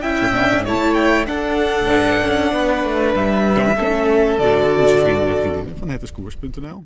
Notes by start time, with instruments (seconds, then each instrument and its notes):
0.00 cello C#4, viola E4, violin E5 G5
0.32 viola D4
0.64 cello A3, viola E4, violin C#5 A5
0.93 violin G5
1.26 viola D4, cello D4, violin A4 F#5
2.21 cello C#4
2.52 cello B3, violin B4
2.83 cello A3
3.15 cello G3, violin E5
3.75 cello A3, viola C#4, violin A4
4.38 cello D3, viola F#4, violin D5